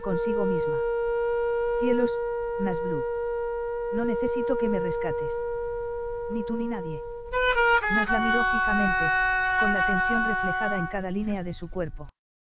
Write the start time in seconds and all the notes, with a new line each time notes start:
0.00 A#4
7.32 B4
7.55 A#4
7.81 G#4
8.06 F#4